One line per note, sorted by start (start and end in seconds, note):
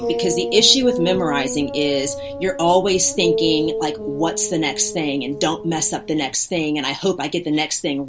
0.00 0.79 A#3
0.80 1.59 B3
1.60 3.18 C#4
3.18 3.97 A3
3.97 6.34 G#3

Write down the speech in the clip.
Because the issue with memorizing is you're always thinking like what's the next thing? And don't mess up the next thing and I hope I get the next thing